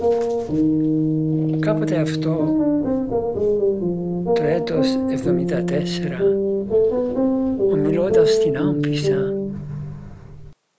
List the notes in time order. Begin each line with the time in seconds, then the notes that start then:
0.00 A#3
0.48 D#3
2.39 D#4
2.59 D4
2.84 C4
3.10 A#3
3.35 G#3
3.59 G3
3.81 F3
4.25 A#3
4.75 C4
5.24 F3
6.18 G3
6.70 A3
6.90 B3
7.15 C4
7.58 G3
8.09 A3
8.56 D3
9.03 G3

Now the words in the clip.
Κάποτε αυτό το έτος 74 ομιλώντας στην Άμπισσα